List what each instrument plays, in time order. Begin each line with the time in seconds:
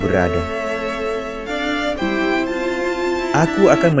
0.00 cello A3, viola A4, violin C#5 E5
1.45 cello D4, violin D5 F5
1.95 cello E4, viola G4, violin C5 G5
2.45 viola F4, cello F4, violin A5
3.18 cello E4
3.42 cello D4, viola E4, violin E5
3.66 cello C#4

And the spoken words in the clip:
berada? Aku akan